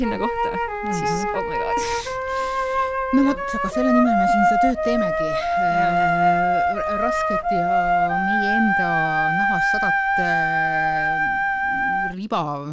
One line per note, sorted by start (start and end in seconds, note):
0.02 0.67 A#4
0.67 1.34 G#4
1.34 2.01 A#4
2.04 3.36 C5
3.36 3.70 C#5
3.71 4.04 D#5
4.04 4.72 F5
4.73 5.40 D#5
5.40 6.74 F5
6.74 7.41 D#5
7.42 8.08 F5
8.08 12.13 G5